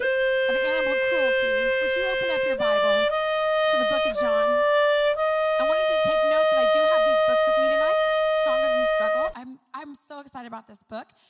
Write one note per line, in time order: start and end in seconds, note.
0.00 2.58 C5
2.58 3.10 D5
3.10 4.13 D#5
4.14 5.15 D5
5.15 9.29 D#5